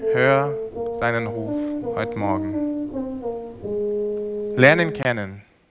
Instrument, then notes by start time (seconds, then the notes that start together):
tuba
0.00 A3
0.74 A#3
1.46 D4
1.82 A#3
2.19 D#4
2.52 D4
2.93 C4
3.21 A#3
3.62 G#3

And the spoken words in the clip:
hör seinen Ruf heute Morgen. Lernen kennen,